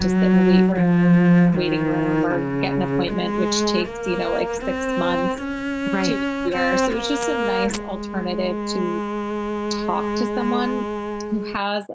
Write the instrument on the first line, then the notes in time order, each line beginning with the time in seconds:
cello
0.00 F#3
0.78 F3
1.55 D#3
2.30 C#3
3.09 G#3
3.85 A#3
4.61 C4
5.38 C#4
6.52 C4
6.92 A#3
7.71 G#3